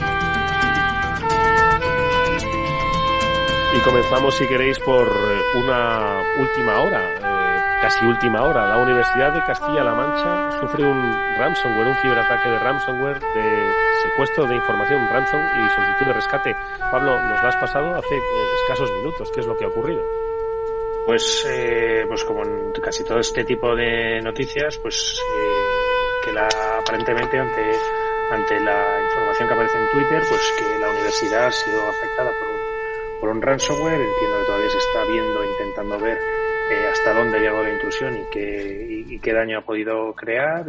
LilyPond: \new Staff \with { instrumentName = "oboe" } { \time 4/4 \tempo 4 = 50 g'4 a'8 b'8 c''2 | b'4 a'4 g'4 fis'4 | d'4 g'2 a'4 | g'2 fis'4 b'4 |
a'1~ | a'4 b'4 a'2~ | a'1 | b'2 a'2 | }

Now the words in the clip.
Y comenzamos, si queréis, por eh, una última hora, eh, casi última hora. La Universidad de Castilla-La Mancha sufre un ransomware, un ciberataque de ransomware, de secuestro de información, ransom y solicitud de rescate. Pablo, nos la has pasado hace eh, escasos minutos. ¿Qué es lo que ha ocurrido? Pues, pues como en casi todo este tipo de noticias, pues que la, aparentemente ante ante la información que aparece en Twitter, pues que la universidad ha sido afectada por un por un ransomware. Entiendo que todavía se está viendo, intentando ver eh, hasta dónde ha llegado la intrusión y qué, qué daño ha podido crear.